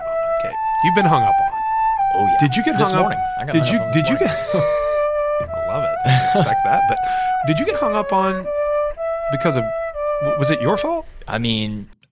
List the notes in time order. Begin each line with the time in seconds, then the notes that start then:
0.00 E5
0.50 A5
0.99 G5
1.50 A5
1.97 G5
2.47 F#5
3.49 E5
4.46 D5
5.47 E5
5.95 F#5
6.46 G5
6.94 F#5
7.42 E5
7.68 D5
7.92 C#5
8.43 D5
8.96 E5
9.93 D5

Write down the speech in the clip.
moment. Okay, you've been hung up on. oh yeah. Did you get this hung morning? up? I got did hung you up on this did you get? I love it. I didn't expect that, but did you get hung up on because of w- was it your fault? I mean,